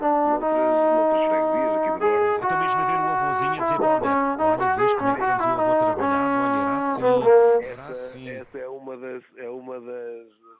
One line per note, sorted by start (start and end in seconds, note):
0.00 0.40 D4
0.40 2.00 D#4
2.00 2.40 G#4
2.41 3.59 F#4
3.59 3.79 E4
3.81 4.01 D#4
4.03 4.38 C#4
4.38 4.58 D#4
4.59 4.78 F#4
4.78 4.98 G#4
4.99 5.19 C#4
5.20 5.39 F#4
5.39 5.57 E4
5.57 5.97 D#4
6.00 7.00 C#4
7.00 7.20 B3
7.22 7.62 A#3